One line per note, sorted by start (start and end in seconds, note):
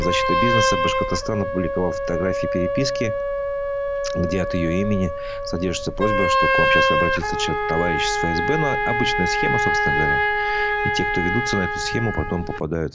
0.00 1.20 C5
1.20 5.99 C#5
5.99 7.19 C5
7.21 12.60 G#4